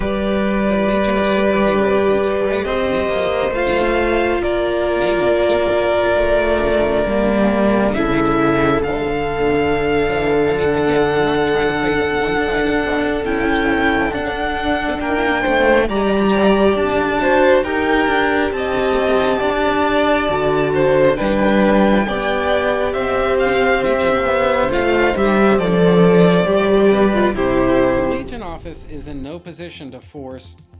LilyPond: <<
  \new Staff \with { instrumentName = "violin" } { \time 4/4 \tempo 4 = 68 d''2. dis''4 | f''4 d''2.~ | d''4 e''4 f''2 | fis''2. g''4 |
fis''4 g''4 ais''4 a''4 | g''4 a''2. | g''2 e''8 f''8 e''4 | f''8 e''8 d''2 c''4 | }
  \new Staff \with { instrumentName = "violin" } { \time 4/4 b'2. c''4~ | c''4 ais'2.~ | ais'4 a'2.~ | a'1~ |
a'4 ais'8 c''8 d''4. c''8 | ais'4 dis''4 d''4. c''8 | b'4 d''4 c''2~ | c''2~ c''8 b'8 g'4 | }
  \new Staff \with { instrumentName = "viola" } { \time 4/4 g'1 | f'1 | ais4 e'4 d'2~ | d'2. e'4 |
d'2 g'4. fis'8 | g'2. fis'4 | d'4 g'2. | f'8 g'8 a'4 g'8. f'16 e'4 | }
  \new Staff \with { instrumentName = "cello" } { \time 4/4 g2. c'8 ais8 | a4 ais2 a4 | g4 cis4 d2~ | d2 d'4 cis'4 |
d'4 ais8 a8 g4 d'4 | dis'8 d'8 c'4 d'4 d4 | g4 b4 c'4. b8 | a8 g8 f4 g4 c4 | }
>>